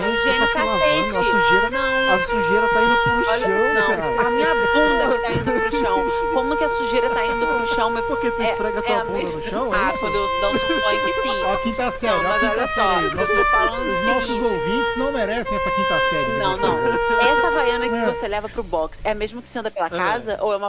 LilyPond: \new Staff \with { instrumentName = "oboe" } { \time 4/4 \tempo 4 = 105 ais'4 c''4 ais'4 c''4 | ais'2 a'4 ais'4~ | ais'4. a'8 ais'2~ | ais'1~ |
ais'4 c''2.~ | c''4 cis''4 dis''4 d''4 | c''4 ais'2 c''4~ | c''4 ais'2. | }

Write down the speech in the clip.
Não, tu higiene tá se cacete. lavando, a sujeira, não. a sujeira tá indo pro Olha, chão, não, cara. a minha bunda que tá indo pro chão. Como que a sujeira tá indo pro chão? Meu... Porque tu É- esfrega tua a bunda me- no chão, é ah, isso? quando eu danço funk, sim. Ó, a quinta série, Não, ó, a mas quinta olha série só, aí. eu Nossos, tô falando do os nossos seguinte. ouvintes não merecem essa quinta série Não, vocês não. aí. Essa havaiana que É. você leva pro box é a mesma que você anda pela casa ou é uma